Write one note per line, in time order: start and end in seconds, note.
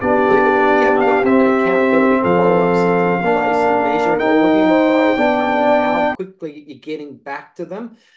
0.00 1.23 B3
0.00 1.23 D4
0.00 2.21 G4
0.00 0.98 D5
1.00 1.25 F5
1.23 2.21 C4
1.23 3.23 C4
1.23 2.23 E5
2.21 3.22 F3
2.21 3.19 A4
2.21 4.18 F5
3.20 4.18 A#3
3.20 4.18 D4
3.20 4.68 A#4
4.18 5.16 D#4
4.18 5.17 D#4
4.18 6.15 G5
4.68 5.16 C5
5.16 6.15 B3
5.16 6.15 D4
5.16 6.15 D5